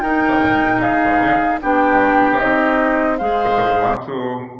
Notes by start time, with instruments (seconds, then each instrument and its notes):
0.00 bassoon D#4, clarinet D#4, oboe A#4, flute G5
0.80 oboe G#4, flute F5
1.61 bassoon B3, clarinet D4, oboe G4, flute G5
2.38 bassoon C4, clarinet D#4, flute D#5
3.17 bassoon G#3, clarinet G#4, oboe C5, flute F5